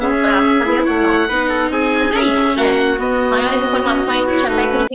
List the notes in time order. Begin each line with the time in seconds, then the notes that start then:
0.00 C#4 G#4 E5
0.65 B3 E4
0.84 A3 C#5 F#5
1.28 B3 D#4 B4
1.48 A4
1.70 C4 G#4 G#5
2.12 C#4 E5
2.56 A#3 F#4 F#5
2.98 B3 D#5
3.41 B2
3.83 C#4
4.06 B3 D#4
4.27 E4 C#5
4.45 A3 D#4 B4
4.69 C#4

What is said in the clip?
nos braços, fazer assim, ó. Mas é isso, né? Maiores informações, ficha técnica,